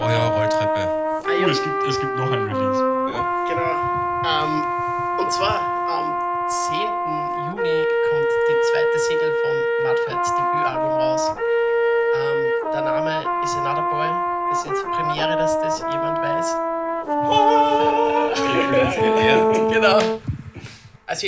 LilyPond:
\new Staff \with { instrumentName = "trombone" } { \time 4/4 \tempo 4 = 95 dis'2 g'2 | c'4 f'2.~ | f'1 | ais'1 |
f'4 dis'4 ais'2 | dis'4 f'2~ f'16 g'16 f'8 | dis'4 e'2 d'4~ | d'4 cis'4 a2 | }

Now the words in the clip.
Und, oh ja, Rolltreppe. Ah, Oh, ja, es gibt, es gibt noch ein Release. Ja? genau. Ähm, und zwar am 10. Juni kommt die zweite Single von Mudfats Debütalbum raus. Ähm, der Name ist Another Boy. Das ist jetzt Premiere, dass das jemand weiß. Genau. Also